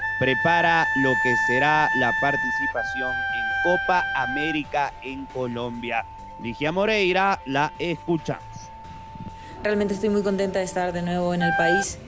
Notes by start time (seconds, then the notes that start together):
0.00 A5
2.75 G5
4.56 A5
11.39 G5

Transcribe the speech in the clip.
prepara lo que será la participación en Copa América en Colombia. Ligia Moreira, la escuchamos. Realmente estoy muy contenta de estar de nuevo en el país.